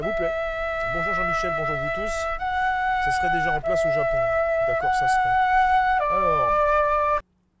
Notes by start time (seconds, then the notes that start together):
0.01 E5
2.38 F#5
3.62 E5
4.80 F#5
5.99 D5